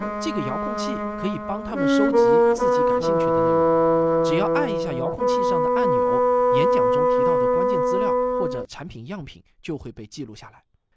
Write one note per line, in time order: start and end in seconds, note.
0.00 1.72 G#3
1.73 2.12 C#4
2.12 2.55 A#3
2.58 3.00 B3
3.00 5.15 E3
5.17 8.62 B3